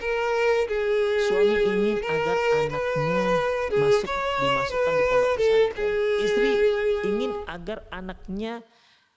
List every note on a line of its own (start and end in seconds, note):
0.00 0.67 A#4
0.68 2.02 G#4
2.02 2.69 A#4
2.69 3.70 B4
3.70 4.04 G#4
4.06 4.70 C#5
4.70 5.37 B4
5.37 5.71 A4
5.76 7.44 G#4